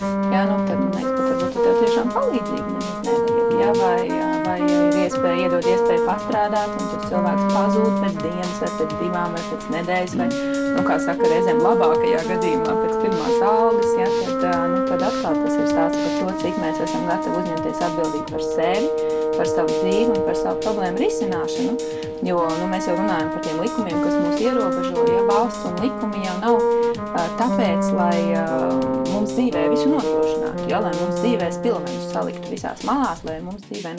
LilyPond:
\new Staff \with { instrumentName = "bassoon" } { \time 4/4 \tempo 4 = 59 g4 c'8 ais8 gis4 ais4 | dis'8 d'8 c'8 ais8 gis4 g4 | gis2 cis'4 ais4 | a4 ais4 c'4 d'4 |
dis'2 dis2~ | dis2 dis'4. d'8 | c'8 ais8 gis4 ais8 gis8 g4 | c4 d8 dis8 f2 | }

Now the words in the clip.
jā, nu, tad man liekas, pat varbūt tev tiešām palīdzību nemaz nevajag. Jā, vai, vai ir iespēja iedot iespēju pastrādāt, un tas cilvēks pazūd pēc dienas, vai pēc divām, vai pēc nedēļas, vai, nu, kā saka, reizēm labākajā gadījumā pēc pirmās algas, ja, tad, nu, tad atkal tas ir stāsts par to, cik mēs esam gatavi uzņemties atbildību par sevi, par savu dzīvi un par savu problēmu risināšanu. Jo nu, mēs jau runājam par tiem likumiem, kas mūs ierobežo, ja valsts un likumi jau nav tāpēc, lai mums dzīvē visu nodrošinātu, ja, lai mums dzīvē spilvenus saliktu visās malās, lai mums dzīvē